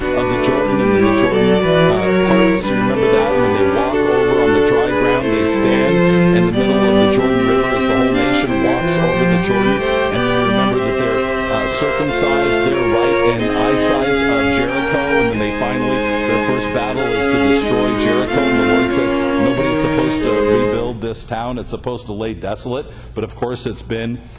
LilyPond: <<
  \new Staff \with { instrumentName = "violin" } { \time 4/4 \tempo 4 = 92 b'4. cis''8 d''4 cis''4 | b'2 a'4. b'8 | c''2 d''4 e''4~ | e''8 f''8 g''2.~ |
g''8 e''2 f''4 cis''8~ | cis''8 dis''4 f''4 g''4 gis''8~ | gis''2 f''4 dis''4 | f''4 cis''2 c''4 | }
  \new Staff \with { instrumentName = "violin" } { \time 4/4 fis'4 g'4 a'8 b'8 ais'4 | b'8 a'8 g'4 fis'4. gis'8 | a'2 g'2~ | g'4 c''4. b'8 c''8 d''8~ |
d''8 c''2. ais'8~ | ais'8 gis'2 ais'4 c''8~ | c''2 gis'4. fis'8 | f'2 ais'4 gis'4 | }
  \new Staff \with { instrumentName = "viola" } { \time 4/4 d'4. e'8 fis'4. e'8 | d'1 | e'4 f'4 b4 c'4~ | c'8 d'8 e'8 f'16 g'2~ g'16~ |
g'2~ g'8 f'4.~ | f'8 dis'4 cis'2 dis'8~ | dis'2 cis'4 dis'4 | c'4 cis'4 dis'2 | }
  \new Staff \with { instrumentName = "cello" } { \time 4/4 b8 a8 g4 fis8 e8 fis4 | g8 a8 b8 cis'8 d'2 | a8 g8 f4 g4 c'4~ | c'4 c8 e8 f8 g8 a8 b8 |
g8 c'4. ais8 a4 ais8~ | ais8 c'4 cis'4 ais4 gis8~ | gis2 cis'4 gis4 | a4 ais4 dis4 gis4 | }
>>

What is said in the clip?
of the Jordan, and then the Jordan uh, parts. You remember that? And then they walk over on the dry ground. They stand in the middle of the Jordan River as the whole nation walks over the Jordan. And then you remember that they're uh, circumcised. They're right in eyesight of Jericho, and then they finally, their first battle is to destroy Jericho, and the Lord says, nobody is supposed to rebuild this town. It's supposed to lay desolate, but of course it's been